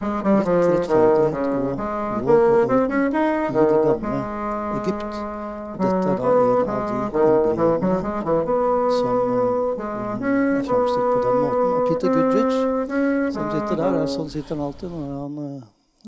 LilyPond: \new Staff \with { instrumentName = "bassoon" } { \time 4/4 \tempo 4 = 135 gis8 g8 f4 dis4 cis4 | gis4 ais4 c'8 cis'8 dis'4 | dis4 gis2.~ | gis4 fis4 b4 gis4 |
dis4 e8 fis8 gis8 e8 b4~ | b2 gis4 cis'4 | b2. c'4~ | c'4 cis'4 gis4 cis4 | }